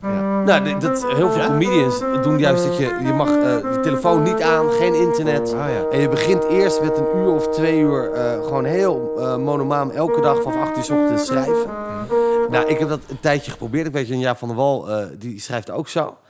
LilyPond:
\new Staff \with { instrumentName = "bassoon" } { \time 4/4 \tempo 4 = 149 g2 c'8 b8 a4 | b4 c'4 f4 f'8 dis'8 | d'4 c'4 a4 ais4~ | ais4 ais,4 dis2~ |
dis1~ | dis1~ | dis4 ais4 dis'4 d'4 | c'8 ais8 gis4 ais4 dis4 | }